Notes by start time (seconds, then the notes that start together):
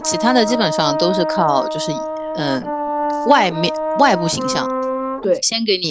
0.00 D#4
2.61 D4
3.49 D#4
4.35 C4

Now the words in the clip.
其他的基本上都是靠就是嗯外面外部形象，对，先给你。